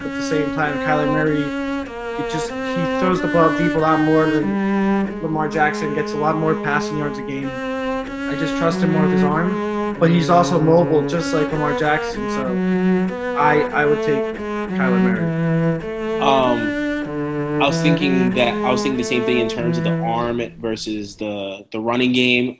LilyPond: \new Staff \with { instrumentName = "cello" } { \time 4/4 \tempo 4 = 95 cis'4 c'4 cis'4 ais4 | c'4 d'4 dis'4 g4 | gis2.~ gis8. c'16~ | c'8. cis'4 fis4 gis4 cis16~ |
cis4.~ cis16 cis'8 b8 ais8 gis8 fis16~ | fis8. b4 a4 gis8 fis8. | e4 a4 d'4 d4 | e8 fis8 gis4 a4 e4 | }